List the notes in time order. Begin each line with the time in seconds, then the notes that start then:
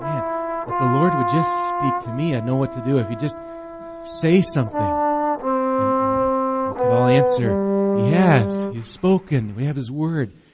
0.00 E4
0.69 F4
2.03 E4
4.72 D4
5.40 C4
6.76 B3
7.40 G3